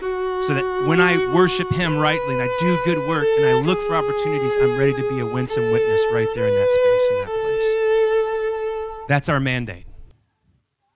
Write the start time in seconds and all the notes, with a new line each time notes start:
0.00 F#4
1.85 B4
3.18 A4
3.64 G#4
5.48 A4
6.36 B4
7.25 A4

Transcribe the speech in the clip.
so that when I worship Him rightly and I do good work and I look for opportunities, I'm ready to be a winsome witness right there in that space, in that place. That's our mandate.